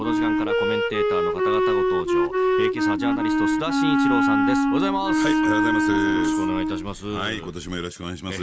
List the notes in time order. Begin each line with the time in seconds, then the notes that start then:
0.00 D#4
0.45 A#4
0.91 G#4
1.35 F#4
2.05 F4
2.29 F#4
2.73 D#4
2.96 C#4
3.15 D#4
3.66 C#4
5.02 D#4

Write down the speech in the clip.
この時間からコメンテーターの方々ご登場。えー、今朝ジャーナリスト須田慎一郎さんです。おはようございます。はい、おはようございます。よろしくお願いいたします。はい、今年もよろしくお願いします。